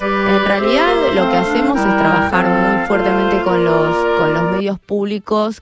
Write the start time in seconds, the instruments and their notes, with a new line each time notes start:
0.00 bassoon G3, clarinet G4, oboe B4, flute D5
0.56 bassoon C4, oboe C5, flute E5
0.85 bassoon A#3
1.13 bassoon A3, clarinet C4, flute F5
1.45 clarinet D4
1.73 bassoon G3, clarinet E4, oboe A#4, flute G5
2.30 bassoon F3, clarinet C4, oboe A4, flute F5
2.87 bassoon A3, clarinet F4, oboe C5
3.45 bassoon A#3, oboe A#4, flute D5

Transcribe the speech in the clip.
en realidad lo que hacemos es trabajar muy fuertemente con los, con los medios públicos